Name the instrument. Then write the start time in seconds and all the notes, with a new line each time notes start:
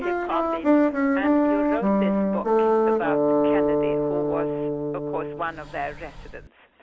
bassoon
0.00 F4
0.29 E4
0.63 D4
0.92 C#4
1.21 D4
1.80 G3
2.43 A3
3.01 D3